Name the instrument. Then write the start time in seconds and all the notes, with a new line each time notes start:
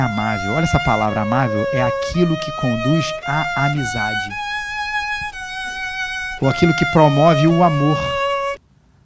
violin
0.00 F5
1.08 C#5
2.14 D#5
3.21 F5
3.76 F#5
4.30 G#5
5.32 F#5
6.43 F5
6.96 D#5
7.50 C#5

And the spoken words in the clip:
amável. Olha essa palavra amável, é aquilo que conduz à amizade. Ou aquilo que promove o amor.